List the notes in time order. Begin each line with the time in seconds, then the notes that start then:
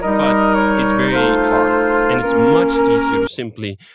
0.00 G3 D#4 A#4 D#5
0.54 C#5
1.10 A3 F4 C5
2.20 A#3 C#4 A#4
2.76 A#4